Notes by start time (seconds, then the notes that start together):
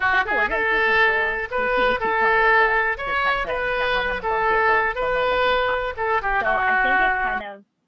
0.00 F#4
0.26 G#4
0.49 A4
1.51 B4
2.00 A4
2.97 C#5
3.47 B4
4.22 A4
4.95 B4
5.96 A4
6.21 G4
6.43 F#4